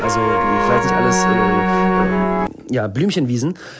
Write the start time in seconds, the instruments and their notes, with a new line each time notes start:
0.00 cello A#3, trombone F4, flute A#4, oboe C#5
0.42 cello G#3
0.82 cello F#3, trombone F#4
2.07 trombone E4, flute G#4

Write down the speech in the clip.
Also ich weiß nicht alles, äh, äh, ja Blümchenwiesen